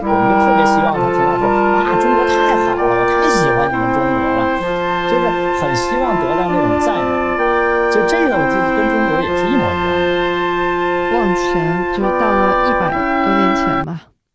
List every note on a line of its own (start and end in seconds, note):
0.00 0.93 G3
0.00 0.92 E4
0.00 0.92 A#4
0.00 0.93 G5
0.92 1.38 F3
0.92 3.69 F4
0.92 1.39 A4
0.92 2.77 A5
1.38 1.84 G3
1.38 1.86 A#4
1.84 2.77 A3
1.84 2.76 C5
2.76 3.71 A#3
2.76 3.69 D5
2.76 4.61 G5
3.69 4.59 C4
3.69 4.61 E4
3.69 6.47 C5
4.59 5.51 F3
4.59 8.31 F4
4.59 7.38 A5
5.55 6.00 F4
6.00 6.47 E4
6.47 6.94 D4
6.47 8.30 D5
6.94 7.37 C4
7.37 8.29 A#3
7.37 9.21 G5
8.30 9.23 C4
8.30 9.23 E4
8.30 11.99 C5
9.21 11.08 F3
9.21 12.90 F4
9.21 11.98 A5
11.08 11.98 F4
11.98 12.91 B3
11.98 12.91 D5
11.98 13.84 G5
12.90 13.84 C#4
12.90 13.83 E4
12.90 13.83 E5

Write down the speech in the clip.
我们就特别希望他听到说哇，中国太好了，我太喜欢你们中国了，就是很希望得到那种赞扬。就这个，我就跟中国也是一模一样的。往前就是到了一百多年前吧，